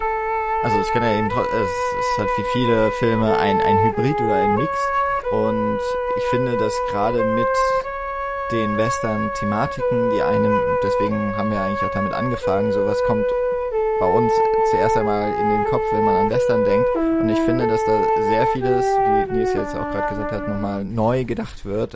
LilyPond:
\new Staff \with { instrumentName = "flute" } { \time 4/4 \tempo 4 = 92 a'2 b'2~ | b'4 a'4 gis'4 cis''4 | b'2. c''4 | cis''2. b'4~ |
b'4 cis''2 b'4~ | b'4 a'2 gis'4 | a'4 b'4 e'4 a'4~ | a'8 g'4 fis'8 d'2 | }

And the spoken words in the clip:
also es kann ja eben, es ist halt wie viele Filme ein, ein Hybrid oder ein Mix. Und ich finde, dass gerade mit den Western-Thematiken, die einem, deswegen haben wir eigentlich auch damit angefangen, sowas kommt bei uns zuerst einmal in den Kopf, wenn man an Western denkt. Und ich finde, dass da sehr vieles, wie Nils jetzt auch gerade gesagt hat, nochmal neu gedacht wird.